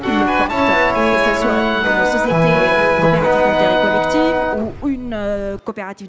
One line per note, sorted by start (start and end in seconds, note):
0.00 0.51 D4
0.00 0.49 F#4
0.00 0.23 A4
0.00 0.25 F#5
0.26 0.49 B4
0.26 0.48 G#5
0.48 0.70 C#4
0.48 1.84 E4
0.48 1.83 C#5
0.48 0.94 A5
0.70 0.93 B3
0.94 1.16 A3
0.94 1.39 G#5
1.16 1.39 G#3
1.39 1.85 A3
1.39 2.28 F#5
1.83 2.30 B3
1.83 2.30 D#4
1.83 4.56 B4
2.28 2.52 E3
2.28 3.20 E4
2.28 3.19 G#5
2.52 2.75 F#3
2.78 2.97 G#3
2.97 3.20 E3
3.22 4.59 B3
3.22 4.58 D#4
3.22 4.59 F#5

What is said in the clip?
qui le porte, que ce soit une société coopérative d'intérêt collectif ou une coopérative